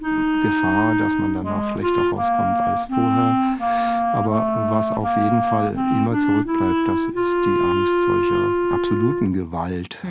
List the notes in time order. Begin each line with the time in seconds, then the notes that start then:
0.00 D#4
1.42 G#3
1.81 F4
2.15 A#3
2.88 C4
3.57 A#3
4.28 A3
5.00 A#3
5.72 C4
6.09 D4
6.44 E4
7.13 F4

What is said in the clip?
Gefahr, dass man danach schlechter rauskommt als vorher. Aber was auf jeden Fall immer zurückbleibt, das ist die Angst solcher absoluten Gewalt, ja.